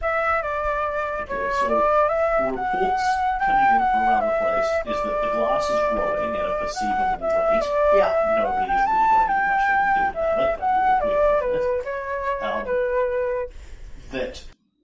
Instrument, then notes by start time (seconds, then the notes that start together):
flute
0.01 E5
0.42 D5
1.27 C#5
1.68 D5
2.08 E5
2.55 F#5
3.39 G5
3.78 F#5
4.20 E5
4.85 D5
6.74 F#5
7.20 E5
7.61 D5
8.02 E5
8.44 F#5
8.67 G5
8.85 A5
9.27 G5
10.14 E5
10.59 F#5
11.00 D5
11.40 B4
11.84 C#5
12.65 B4